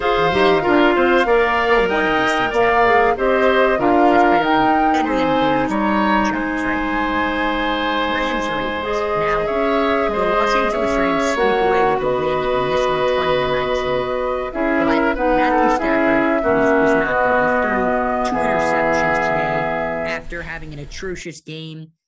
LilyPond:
<<
  \new Staff \with { instrumentName = "flute" } { \time 4/4 \tempo 4 = 95 f''2. g''4 | f''4 dis''4 f''4 g''4 | gis''4 ais''4 gis''2~ | gis''2 dis''4 e''4 |
dis''4 e''4 fis''4 dis''4~ | dis''2. e''4 | fis''4 e''2 dis''4~ | dis''4 e''2. | }
  \new Staff \with { instrumentName = "oboe" } { \time 4/4 c''4 ais'8 c''8 d''4 dis''4 | d''4 c''4 ais'2 | c''4 cis''4 c''2~ | c''2. cis''4 |
c''4 cis''2 b'4~ | b'2. gis'8 ais'8 | b'8 a'8 gis'4 fis'2~ | fis'4 gis'2. | }
  \new Staff \with { instrumentName = "clarinet" } { \time 4/4 gis'8 g'8 f'4 ais'2~ | ais'8 gis'8 g'4 f'4 dis'4~ | dis'1~ | dis'2 gis'2~ |
gis'2 fis'2~ | fis'2. e'4 | dis'4 e'4 cis'4 b4~ | b1 | }
  \new Staff \with { instrumentName = "bassoon" } { \time 4/4 f'8 dis'8 d'8 c'8 ais4 dis'4 | ais4 c'4 d'4 dis'4 | c'4 g4 gis2~ | gis2. cis'4 |
gis4 cis'4 ais4 b4~ | b2. cis'4 | b4 cis'4 ais4 b4 | b,4 e2. | }
>>